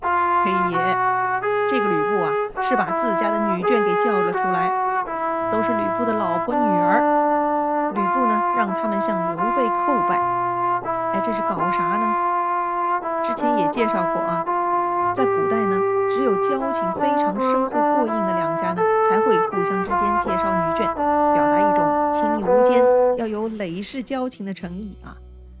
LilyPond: \new Staff \with { instrumentName = "trombone" } { \time 4/4 \tempo 4 = 83 f'4 fis'4 gis'4. fis'8 | e'4 gis'4 fis'4 e'4~ | e'4 d'2 f'4 | e'4 f'2 e'4 |
f'2 e'8 d'8 e'4 | f'4 g'2 e'8 d'8 | c'8 d'8 e'4 a'4 g'8 f'8 | e'4 d'2 b4 | }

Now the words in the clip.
嘿爷，这个吕布啊，是把自家的女眷给叫了出来，都是吕布的老婆女儿。吕布呢，让他们向刘备叩拜。哎，这是搞啥呢？之前也介绍过啊，在古代呢，只有交情非常深厚过硬的两家呢，才会互相之间介绍女眷，表达一种亲密无间、要有累世交情的诚意啊。